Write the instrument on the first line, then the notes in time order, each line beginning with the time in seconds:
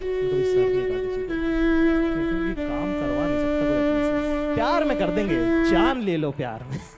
viola
0.01 F#4
1.28 E4
2.56 D4
5.28 E4